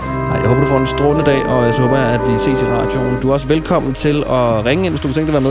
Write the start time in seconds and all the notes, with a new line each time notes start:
0.00 C3 E4 G4 C5
1.08 F#3 D4 A4 D5
2.17 G3 G4 B4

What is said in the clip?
Nej, jeg håber, du får en strålende dag, og så håber jeg, at vi ses i radioen. Du er også velkommen til at ringe ind, hvis du kunne tænke dig at være